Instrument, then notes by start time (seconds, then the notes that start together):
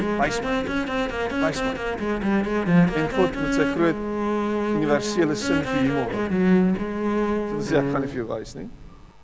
cello
0.00 G#3
0.26 A#3
0.43 C4
0.67 C#4
0.87 C4
1.09 A#3
1.30 C#4
1.55 C4
1.76 A#3
1.99 G#3
2.22 G3
2.44 G#3
2.66 F3
2.88 A#3
3.11 C4
3.33 C#4
3.77 G#3
5.41 C#4
5.64 C4
5.86 A#3
6.12 G#3
6.30 F#3
6.78 G#3
7.66 C#3